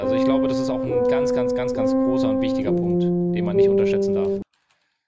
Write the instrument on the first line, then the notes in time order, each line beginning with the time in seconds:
tuba
0.01 C4
0.89 B3
1.76 C4
2.66 F3
3.52 G3